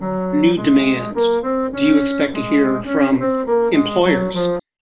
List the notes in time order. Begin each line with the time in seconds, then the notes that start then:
0.00 F#3
0.56 G#3
1.14 A#3
1.42 C4
1.72 C#4
2.33 G#3
2.84 C#4
3.19 C4
3.45 A#3
3.72 G#3
4.04 F#3
4.33 F3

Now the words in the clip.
new demands do you expect to hear from employers